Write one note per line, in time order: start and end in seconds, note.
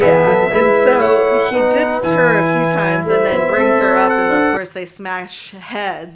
0.00 0.25 E3
0.00 0.51 B3
0.00 0.24 G#4
0.00 1.00 E5
0.24 0.50 F#3
0.24 0.50 A4
0.51 1.02 G#3
0.51 1.53 E4
0.51 0.98 B4
0.98 1.51 A3
0.98 1.49 C#5
0.98 2.02 F#5
1.50 2.02 B3
1.50 2.03 D#4
1.50 3.03 B4
2.02 3.04 E3
2.02 3.55 E4
2.02 3.04 G#5
3.04 3.29 A3
3.04 4.57 C5
3.04 4.09 E5
3.31 3.56 B3
3.56 4.29 C4
3.56 4.57 A4
4.09 4.57 F#5
4.29 4.54 D4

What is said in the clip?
Yeah, and so he dips her a few times and then brings her up, and of course they smash heads.